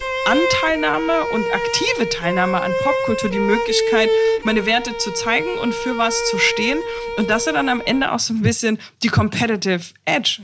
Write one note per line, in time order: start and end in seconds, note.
0.00 0.69 C5
0.73 2.20 A#4
2.21 3.31 C5
3.31 3.67 A#4
3.67 4.40 A4
4.41 8.07 A#4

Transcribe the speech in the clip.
Anteilnahme und aktive Teilnahme an Popkultur die Möglichkeit, meine Werte zu zeigen und für was zu stehen. Und das ist dann am Ende auch so ein bisschen die Competitive Edge.